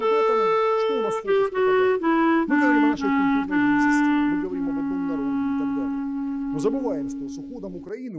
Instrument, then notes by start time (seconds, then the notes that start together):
clarinet
0.00 A4
1.24 G4
1.51 F#4
1.99 E4
2.46 D4
2.97 C#4
3.48 D4
4.47 C#4